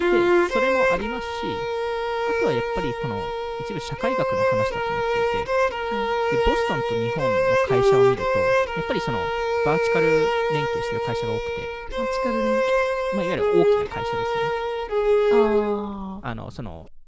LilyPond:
\new Staff \with { instrumentName = "violin" } { \time 4/4 \tempo 4 = 121 f'4 c''4 ais'2~ | ais'1 | c''4. ais'4. c''8 ais'8~ | ais'2~ ais'8 c''4 g'8~ |
g'8 c''4 ais'2~ ais'8~ | ais'1 | c''2. gis'4 | ais'2 gis'2 | }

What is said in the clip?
で、それもありますし、あとはやっぱりこの一部社会学の話だと思っていて、はい。で、ボストンと日本の会社を見ると、やっぱりそのバーチカル連携してる会社が多くて、バーチカル連携。まあ、いわゆる大きな会社ですよね。ああ。あの、その、